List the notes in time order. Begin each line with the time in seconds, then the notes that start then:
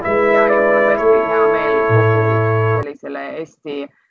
0.00 G#3 E4 B4 E5
0.49 D5
0.97 A3 A4 C#5
1.89 A2